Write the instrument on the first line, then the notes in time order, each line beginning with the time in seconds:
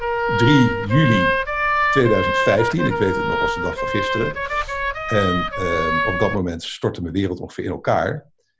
oboe
0.00 A#4
0.89 C5
1.46 D5
2.03 C5
2.58 A#4
2.77 C5
2.90 A#4
3.76 C5
4.34 C#5
4.48 D5
4.67 C#5
4.94 D#5
5.51 C#5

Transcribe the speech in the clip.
3 juli 2015. Ik weet het nog als de dag van gisteren. En uh, op dat moment stortte mijn wereld ongeveer in elkaar.